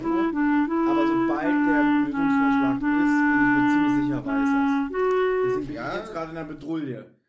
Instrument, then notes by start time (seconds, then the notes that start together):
clarinet
0.00 E4
0.32 D4
0.67 E4
1.40 D4
2.09 C#4
2.79 D4
4.23 C#4
4.90 F#4